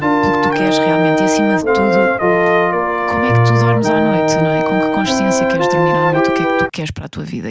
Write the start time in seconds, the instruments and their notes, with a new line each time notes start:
0.00 tuba D4, trombone F4, horn A#4, trumpet A5
0.51 tuba D#4, trombone D#4, trumpet G5
1.62 tuba A3, trombone C4, horn C5, trumpet F5
2.18 tuba F3, trombone F4, horn A4, trumpet D#5
2.71 tuba A#3, horn A#4, trumpet D5
3.28 tuba A#2
3.81 tuba D#3, trombone D#4, trumpet G5
4.37 tuba D#4
5.04 tuba C4, trombone E4, horn C5
5.58 trombone F4, tuba F4, trumpet A5
6.12 tuba E4, trombone G4, trumpet G5
6.41 horn B4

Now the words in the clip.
pelo que tu queres realmente. E acima de tudo, como é que tu dormes à noite, não é? Com que consciência queres dormir à noite? O que é que tu queres para a tua vida?